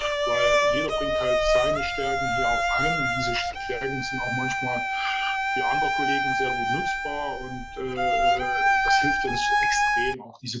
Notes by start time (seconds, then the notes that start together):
0.00 D5
0.89 D#5
1.76 F5
3.54 G5
7.96 F5
8.39 G5
9.26 G#5